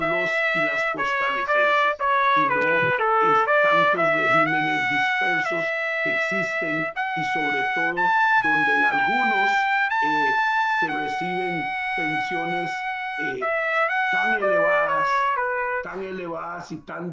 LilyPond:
\new Staff \with { instrumentName = "trumpet" } { \time 4/4 \tempo 4 = 121 e''2 cis''4 d''4 | cis''4 b'4 a'4 d''4 | e''4 fis''2 e''4~ | e''2 fis''2 |
a''4 gis''4 g''2 | a''2 fis''2~ | fis''2. e''4 | fis''4 d''4 cis''4 b'4 | }